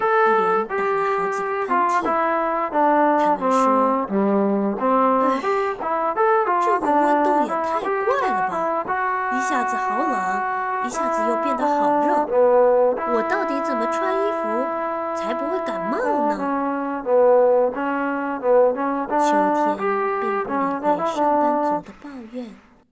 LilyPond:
\new Staff \with { instrumentName = "trombone" } { \time 4/4 \tempo 4 = 88 a'4 g'4. f'8 e'4 | d'4 c'4 g4 c'4 | g'8 e'8 a'8 f'8 d'4 e'8 g'8 | fis'8 e'8 fis'2. |
e'4 d'4 b4 e'4~ | e'2.~ e'8 d'8 | cis'4 b4 cis'4 b8 cis'8 | d'4 g'4 cis'8 d'16 e'16 d'4 | }